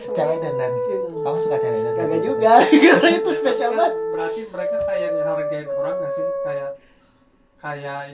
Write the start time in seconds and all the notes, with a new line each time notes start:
0.00 B4
1.12 A4
4.55 D5
5.64 C#5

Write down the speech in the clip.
semua- cewek dan dan Iya. kamu suka cewek dan Kagak juga. Karena itu spesial Mereka- banget. berarti mereka kayak ngehargain orang gak sih kayak kayak